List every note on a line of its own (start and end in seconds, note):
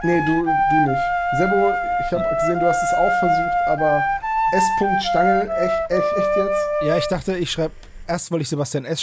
0.00 0.42 G#5
0.45 0.86 G5
0.86 2.12 F5
2.12 2.53 E5
2.53 3.77 F5
3.77 4.19 G5
4.21 4.82 A5
4.82 5.03 G5
5.03 5.45 F5
5.47 5.89 E5
5.90 7.16 D5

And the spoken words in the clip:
Nee, du, du nicht. Sebo, ich habe gesehen, du hast es auch versucht, aber S. Stangel, echt, echt, echt jetzt? Ja, ich dachte, ich schreibe. Erst wollte ich Sebastian S.